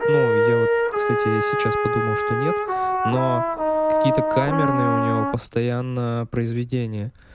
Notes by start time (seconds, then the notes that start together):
0.00 A#4
0.92 G#4
2.67 F#4
3.14 E4
3.57 D#4
4.48 C#4